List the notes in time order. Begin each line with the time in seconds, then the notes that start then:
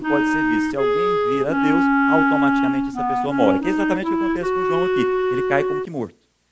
0.00 D#4
0.75 G#4
1.47 C#4
2.92 B3
3.26 C#4
3.61 D#4
4.01 E4
4.40 F#4